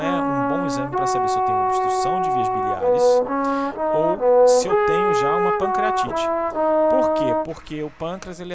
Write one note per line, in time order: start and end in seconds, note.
0.00 0.92 C#4
0.92 2.78 F#4
2.78 3.25 B3
3.27 3.74 C#4
3.75 4.18 D#4
4.18 4.64 B3
4.68 5.60 G#4
5.60 6.07 F#4
6.09 6.54 E4
6.54 7.47 D#4